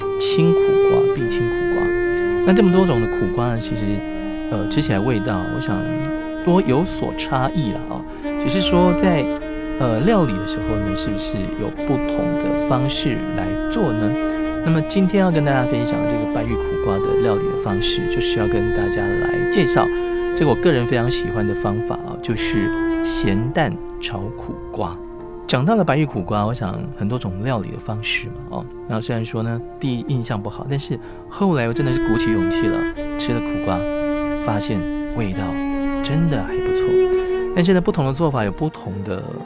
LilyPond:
\new Staff \with { instrumentName = "viola" } { \time 4/4 \tempo 4 = 51 g'4 f'2 dis'4~ | dis'2. d'4 | dis'2 d'4 dis'4~ | dis'4 d'4 g'4 f'4~ |
f'2. e'4 | f'1~ | f'2. e'4 | d'2 cis'4 fis'4 | }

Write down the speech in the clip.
青苦瓜、碧青苦瓜，那这么多种的苦瓜呢？其实，呃，吃起来味道，我想多有所差异了啊。只是说在呃料理的时候呢，是不是有不同的方式来做呢？那么今天要跟大家分享这个白玉苦瓜的料理的方式，就是要跟大家来介绍这个我个人非常喜欢的方法啊，就是咸蛋炒苦瓜。讲到了白玉苦瓜，我想很多种料理的方式嘛，哦，那虽然说呢，第一印象不好，但是后来我真的是鼓起勇气了，吃了苦瓜，发现味道真的还不错。但是呢，不同的做法有不同的